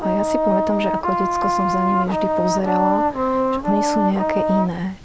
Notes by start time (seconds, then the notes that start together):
0.00 D#4
1.03 F4
2.11 D#4
2.63 D4
3.13 C4
3.62 D4
4.18 D#4